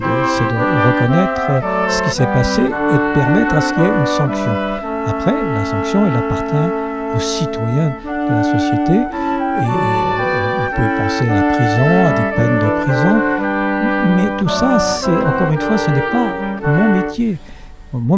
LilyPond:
<<
  \new Staff \with { instrumentName = "flute" } { \time 4/4 \tempo 4 = 112 c''4 d''4 e''4 d''8 c''8 | b'4 a'2 d''4 | e''1~ | e''2. fis''4~ |
fis''4 a''8 g''8 a''4 g''4~ | g''4 fis''4 e''4 d''4 | c''4 b'2 d''4 | c''4 ais'2 a'4 | }
  \new Staff \with { instrumentName = "oboe" } { \time 4/4 g'2. a'4 | g'4 fis'2. | b'4 a'2.~ | a'1~ |
a'2 d''2 | a'1 | g'8 fis'8 g'2 d'4 | e'8 fis'8 g'2 fis'4 | }
  \new Staff \with { instrumentName = "clarinet" } { \time 4/4 e'4 d'4 c'8 b8 a4 | b8 c'8 d'2.~ | d'4 cis'2.~ | cis'2. d'4~ |
d'4 e'4 fis'2 | e'4 d'4 cis'4 d'4~ | d'2. a8 b8 | c'4 d'4 e'8 g8 d'4 | }
  \new Staff \with { instrumentName = "bassoon" } { \time 4/4 c'4 b4 c'4 fis4 | g4 d4 d'8 c'8 b4 | g4 a2.~ | a2. d'4~ |
d'4 cis'4 fis4 b4 | cis'4 d'4 a8 g8 fis8 e8 | d4 g2 fis4 | e4 d4 cis4 d4 | }
>>